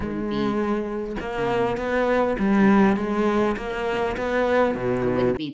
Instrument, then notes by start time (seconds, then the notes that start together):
cello
0.00 G#3
1.20 A#3
1.77 B3
2.38 G3
2.96 G#3
3.56 A#3
4.16 B3
4.74 B2